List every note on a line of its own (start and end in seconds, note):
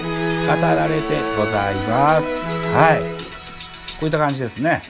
0.00 0.80 E3
0.00 1.63 E4
0.00 0.83 G#4
0.00 0.83 G#5
0.81 1.61 A3
0.81 1.62 C#5
0.81 2.22 F#5
1.62 2.41 B3
1.62 2.45 D#4
1.62 3.22 B4
2.22 3.22 E5
2.41 3.21 E3
2.41 3.25 G#4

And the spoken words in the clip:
語られてございます。はい。こういった感じですね。